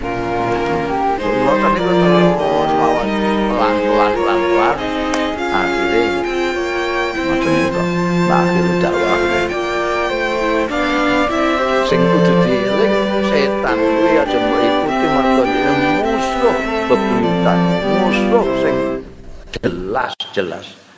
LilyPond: <<
  \new Staff \with { instrumentName = "violin" } { \time 4/4 \tempo 4 = 101 ais'2 c''4 d''4 | dis''2 c''4 cis''4 | dis''4 f''4. g''4.~ | g''8 gis''8 a''2 f''4 |
g''2 f''4 e''4 | d''2. c''4 | d''4 e''4 g''4 e''4~ | e''4 d''2 c''4 | }
  \new Staff \with { instrumentName = "flute" } { \time 4/4 f'4. g'8 gis'8 c''8 ais'8 gis'8 | g'4 ais'4 gis'4 ais'4 | gis'2. cis''4 | c''1 |
d''4 c''4 d''4. c''8~ | c''4 b'2 a'4 | g'1 | a'2 g'8 f'8 e'4 | }
  \new Staff \with { instrumentName = "viola" } { \time 4/4 cis'2 dis'4 f'4 | ais4 dis'2 f'4 | dis'4 f'2. | e'4 f'2.~ |
f'4. e'8 d'4 e'8 g'8 | a'4 g'2 e'4 | d'4 c'4 d'4 c'4~ | c'2 b4 g4 | }
  \new Staff \with { instrumentName = "cello" } { \time 4/4 ais,4 ais4 gis8 g8 f4 | dis4 g4 gis4 ais4 | c'4 cis'4. c'8 ais4 | c'4 f2 a4 |
ais4 a4 b4 c'4 | f4 g2 a4 | b4 c'4 b4 c'8 b8 | a8 g8 f4 g4 c4 | }
>>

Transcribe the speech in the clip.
hmm. ngoten niku terus mawon. Pelan-pelan pelan-pelan. Akhirnya ngoten niku mbak akhiru dakwah sing kudu dieling setan kuwi aja mbok ikuti mergo ini musuh bebuyutan musuh sing jelas-jelas.